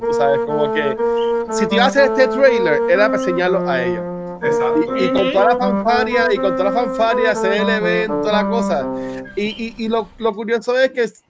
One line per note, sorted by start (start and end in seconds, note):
0.00 0.47 A#3
0.47 0.96 A3
0.96 1.45 A#3
1.47 1.69 A3
1.69 1.93 G3
1.94 2.43 A3
2.45 2.93 A#3
2.93 3.41 C4
3.41 4.39 F3
4.41 4.87 A#3
4.87 5.34 C4
5.34 5.58 B3
5.60 5.84 G3
5.86 6.09 A3
6.09 6.33 B3
6.34 7.08 C4
7.08 7.32 B3
7.33 7.56 A3
7.56 7.79 G3
7.79 8.04 F3
8.07 8.29 D3
8.29 8.76 G3
8.76 9.25 C3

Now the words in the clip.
Tú sabes, como que si te iba a hacer este trailer, era para enseñarlo a ellos. Exacto. Y con Ujú. toda la fanfaria, y con toda la fanfaria, hacer el evento, la cosa. Y, y, y lo, lo curioso es que